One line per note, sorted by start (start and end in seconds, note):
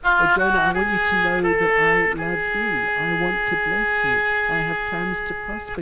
0.03 0.38 F4
0.38 0.74 F#4
0.74 1.42 G#4
1.42 2.15 A4
2.17 5.78 G#4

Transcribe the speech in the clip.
Or, Jonah, I want you to know that I love you. I want to bless you. I have plans to prosper